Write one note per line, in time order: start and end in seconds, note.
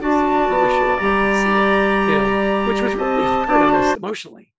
0.00 0.48 D4
0.00 0.99 F#4
0.00 2.97 D5
0.00 0.98 A5
0.48 0.98 B3
0.98 2.97 G3
0.98 3.47 G4
0.98 2.96 A#5
2.97 3.47 C4
2.97 3.46 D#5
2.97 3.95 A5
3.47 3.95 D4
3.47 3.95 F#4
3.47 3.72 D5
3.72 3.95 C5